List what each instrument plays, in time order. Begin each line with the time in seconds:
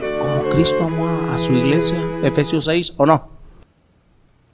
0.00 cello D3, viola A3, violin F#4 D5
0.42 violin C5
0.85 cello E3, viola E4, violin G#4 B4